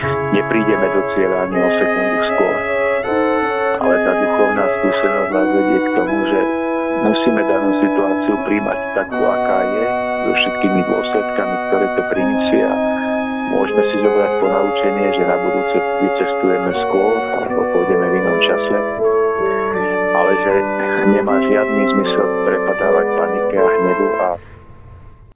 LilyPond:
<<
  \new Staff \with { instrumentName = "trumpet" } { \time 4/4 \tempo 4 = 79 cis''2 dis''4 e''4 | fis''4 gis''4 e''4 fis''4 | gis''1 | fis''1 |
gis''2~ gis''8 fis''8 f''4~ | f''2 fis''4 d''4~ | d''4 cis''4 d''4 b'4 | e''4 d''2 c''4 | }
  \new Staff \with { instrumentName = "horn" } { \time 4/4 gis'2 dis''4. cis''8 | c''8 cis''8 dis''4 cis''4 b'4~ | b'2. cis''4 | dis''1~ |
dis''2 c''4 cis''4~ | cis''2. b'4~ | b'4 a'2 g'4~ | g'4 a'4 b'4 a'4 | }
  \new Staff \with { instrumentName = "trombone" } { \time 4/4 e'2 gis'2 | a'4 gis'2 fis'4 | e'1 | fis'1 |
dis'2 gis'2~ | gis'2 fis'2 | e'2 d'2 | c'2 b4 e'4 | }
  \new Staff \with { instrumentName = "tuba" } { \time 4/4 cis4 cis'4 c'4 cis'4 | dis'8 cis'8 c'4 cis'4 dis'4 | e'2 d'4 cis'4 | b1 |
c'2 gis4 cis'4~ | cis'2 ais4 b8 a8 | gis4 a8 g8 fis4 g4 | c'4 fis4 gis4 a4 | }
>>